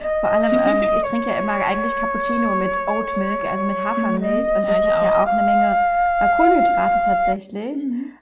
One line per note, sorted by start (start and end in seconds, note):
0.00 1.03 D#5
1.03 4.19 C#5
4.21 5.25 D#5
5.25 7.35 F5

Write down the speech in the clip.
Vor allem, ähm, ich trinke ja immer eigentlich Cappuccino mit Oat Milk, also mit Hafermilch. Mhm. Und das ja, hat auch. ja auch eine Menge Kohlenhydrate tatsächlich mhm.